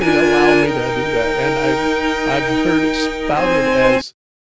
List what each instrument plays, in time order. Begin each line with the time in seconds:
0.00 cello D4, viola F4, violin A#4 G#5
0.65 viola D#4, cello D#4, violin G5
3.35 cello C4, violin C5 G#5